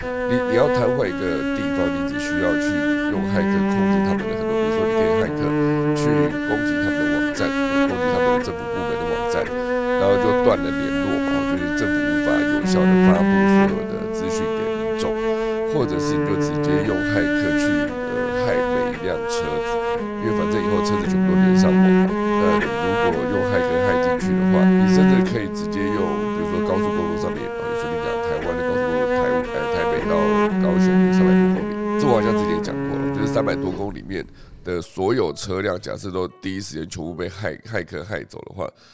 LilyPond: \new Staff \with { instrumentName = "cello" } { \time 4/4 \tempo 4 = 57 b4 cis'4 d'4 g4 | a4 d4 d'4 cis'8 b8 | ais4 b4 cis'4 d'4 | fis8 g8 a2 d4 |
d'4 b4 ais4 gis4 | fis4 gis8 ais8 b4 fis4 | gis2 ais4 b4 | ais8 gis8 fis4 gis4 cis4 | }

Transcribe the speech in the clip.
你你要瘫痪一个地方，你只需要去用骇客控制他们的很多，比如说你可以骇客去攻击他们的网站，攻击他们的政府部门的网站，然后就断了联络嘛，就是政府无法有效的发布所有的资讯给民众，或者是你就直接用骇客去呃害每一辆车子，因为反正以后车子全部都连上网嘛。那你如果用骇客害进去的话，你甚至可以直接用，比如说高速公路上面，哦，你随便讲，台湾的高速公路，台呃台北到高雄就三百多公里，这我好像之前也讲过了，就是三百多公里里面的所有车辆，假设都第一时间全部被骇骇客害走的话，